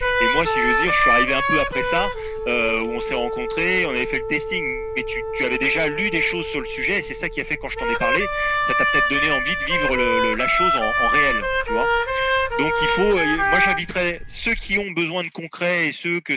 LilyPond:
\new Staff \with { instrumentName = "oboe" } { \time 4/4 \tempo 4 = 139 b'4 a'4 d''4 cis''4 | b'4 a'2.~ | a'1~ | a'1~ |
a'2 ais'8 c''8 d''4~ | d''2~ d''8 c''8 b'4 | e''4 d''4. c''8 ais'4 | c''4 ais'4. gis'8 g'4 | }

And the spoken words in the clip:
Et moi, si j'ose dire, je suis arrivé un peu après ça, euh, où on s'est rencontrés, on avait fait le testing, mais tu, tu, avais déjà lu des choses sur le sujet, et c'est ça qui a fait quand je t'en ai parlé, ça t'a peut-être donné envie de vivre le, la chose en, en, réel, tu vois. Donc il faut, euh, moi j'inviterais ceux qui ont besoin de concret et ceux que